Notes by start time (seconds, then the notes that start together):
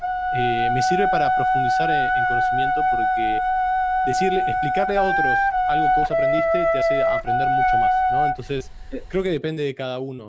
0.00 F#5
4.94 G5
5.51 F#5
6.10 E5
7.24 F#5